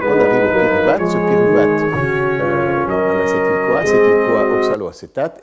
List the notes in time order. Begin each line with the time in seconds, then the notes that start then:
0.00 G#3 B3 D#4 B4
0.50 F#3 A#3
0.97 F3 G#3 G#4 C#5
1.45 D#3
1.93 C#3 C#4 F#4
2.41 F4
2.86 F#3 A#4 D#5
3.81 G#3 C4 G#4
4.32 F#4